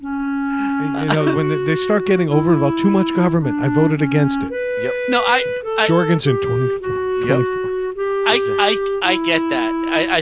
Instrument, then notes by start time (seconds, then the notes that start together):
clarinet
0.00 C#4
1.15 F#4
2.27 E4
3.38 D4
3.94 C#4
4.49 B4
5.63 A4
6.24 G4
6.80 F#4
7.95 G4
9.03 E4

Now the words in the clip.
you know, when they- they start getting over involved, too much government. I voted against it. Yep. No, I I, Jorgensen 24. 24. I. I, I get that. I, I